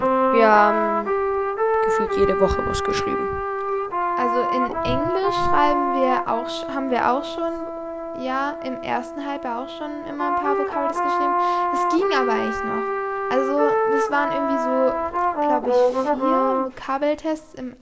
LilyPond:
\new Staff \with { instrumentName = "trombone" } { \time 4/4 \tempo 4 = 115 c'4 e'4 g'4 a'4 | g'2.~ g'8 f'8~ | f'4 e'4 f'2 | e'1~ |
e'2.~ e'8 f'8 | g'8 e'8 f'2 g'4~ | g'2 a'4 e'4~ | e'4 f'8 d'8 b8 c'16 d'16 c'4 | }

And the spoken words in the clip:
wir haben gefühlt jede Woche was geschrieben. Also in Englisch schreiben wir auch, haben wir auch schon, ja, im ersten Halbjahr auch schon immer ein paar Vokabeltests geschrieben. Es ging aber eigentlich noch. Also das waren irgendwie so, glaube ich, vier Vokabeltests in